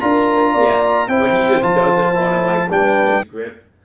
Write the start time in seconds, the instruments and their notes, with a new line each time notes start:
0.00 tuba D4, trombone F4, horn A#4, trumpet A#5
0.52 tuba A#3, horn D5
1.07 tuba C4, trombone E4, horn C5, trumpet G5
1.62 tuba F3, trombone F4, trumpet A5
2.14 trombone E4
2.69 tuba G3, trombone D4, horn B4, trumpet G5